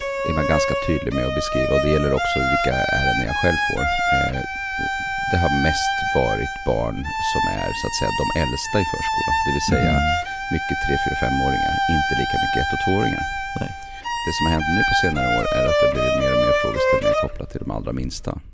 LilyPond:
\new Staff \with { instrumentName = "violin" } { \time 4/4 \tempo 4 = 111 cis''2 dis''2 | f''4 g''4 gis''4 f''4 | g''1~ | g''4 a''4 ais''2 |
a''2 f''4 g''4~ | g''1~ | g''2 ais''4 g''4 | f''8 dis''8 d''8 dis''8 d''4 c''8 d''16 dis''16 | }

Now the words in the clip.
är man ganska tydlig med att beskriva och det gäller också vilka ärenden jag själv får. Eh, det har mest varit barn som är så att säga de äldsta i förskolan, det vill säga Mm. mycket 3, 4, 5-åringar, inte lika mycket 1 och 2-åringar. Nej. Det som har hänt nu på senare år är att det blivit mer och mer frågeställningar kopplat till de allra minsta.